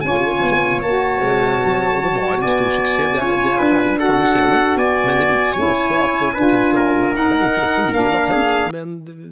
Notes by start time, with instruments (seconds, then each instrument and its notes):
0.00 tuba C#4, saxophone F4, trumpet C#5, violin G#5
0.42 tuba B3
0.81 tuba A#3, saxophone F#4, violin A5
1.20 tuba G#3
1.64 tuba F#3
2.40 tuba B3, trumpet D5, violin G#5
3.17 tuba C#4, saxophone F4, trumpet C#5
3.58 tuba D4, trumpet B4
3.97 saxophone F#4, trumpet A4, violin F#5
4.75 tuba B3, trumpet D5, violin G#5
5.52 tuba C#4, saxophone E4, trumpet C#5
6.33 tuba D4, saxophone F4, trumpet B4
6.75 trumpet A#4
7.13 saxophone D#4, tuba D#4, violin F#5
7.92 tuba A#3, saxophone D4, violin F5
8.30 trumpet G#4